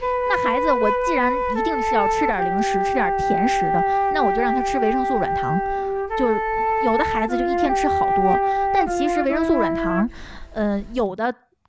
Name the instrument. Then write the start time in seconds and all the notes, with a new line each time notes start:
flute
0.00 B4
1.55 A4
2.36 G4
6.09 A4
7.28 F4
7.68 G4
8.86 F4
9.27 E4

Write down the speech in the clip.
那孩子，我既然一定是要吃点零食、吃点甜食的，那我就让他吃维生素软糖。就是有的孩子就一天吃好多，但其实维生素软糖，呃，有的